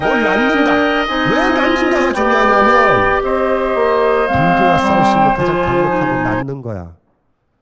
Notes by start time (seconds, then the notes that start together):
0.00 D#4 A#4 D#5 G5
0.54 D4
1.07 C4 D#4 G#5
1.61 F4
2.13 B3 G4 D5 G5
3.22 C4 C5 D#5
3.74 A#3
4.27 G#3 C4 F5
4.81 G3 G5
5.36 F3 F4 G#5
5.87 D#4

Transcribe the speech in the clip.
뭘 낳는다. 왜 낳는다가 중요하냐면 불교와 싸울 수 있는 가장 강력한 건 낳는 거야.